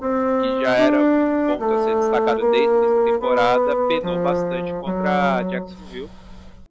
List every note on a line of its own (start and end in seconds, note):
0.00 0.77 C4
0.77 1.58 D4
1.59 2.39 A3
2.39 3.19 A#3
3.19 4.00 B3
4.02 4.83 F3
4.85 5.66 F#3